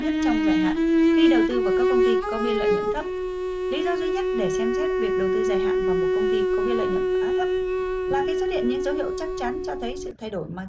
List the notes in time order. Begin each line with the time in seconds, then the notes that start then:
0.00 D#4
0.75 E4
1.50 F#4
2.22 G#4
3.00 F#4